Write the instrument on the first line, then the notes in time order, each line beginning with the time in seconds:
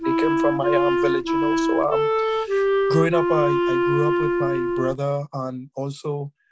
clarinet
0.00 E4
0.60 F4
1.23 E4
1.87 A4
2.47 G4
3.09 F4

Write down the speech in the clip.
They came from my um village. You know, so um, growing up, I I grew up with my brother and also